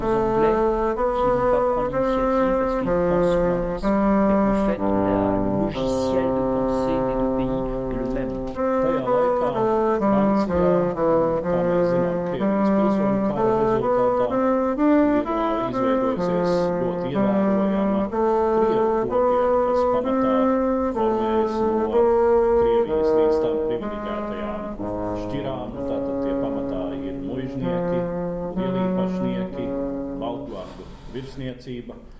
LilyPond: \new Staff \with { instrumentName = "bassoon" } { \time 4/4 \tempo 4 = 63 a4 b4 c'4 f4 | g4 g,4 c2~ | c4 c'8 b8 a8 g8 f8 e8 | f4 g4 a8 b8 c'8 d'8 |
e'8 c'8 f4 g4 a4 | b4 c'4 a4 ais4 | dis4 gis4 gis,4 cis4~ | cis4 f4 fis4 cis4 | }